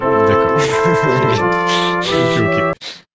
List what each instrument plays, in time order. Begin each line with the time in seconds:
0.00 tuba A3, trombone C4, horn E4, trumpet A4
0.69 trombone E4, horn A4, trumpet C5
1.03 tuba G3
1.37 tuba F3, trombone F4, trumpet D5
2.04 tuba E3, trombone G4, horn B4, trumpet E5
2.44 horn C#5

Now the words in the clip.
D'accord. ok ok.